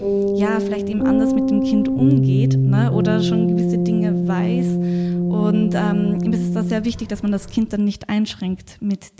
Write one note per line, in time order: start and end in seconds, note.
0.00 0.97 G3
0.99 1.96 C4
1.96 2.90 C3
2.90 6.77 F3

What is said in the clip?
ja vielleicht eben anders mit dem Kind umgeht ne? oder schon gewisse Dinge weiß. Und ähm, es ist da sehr wichtig, dass man das Kind dann nicht einschränkt mit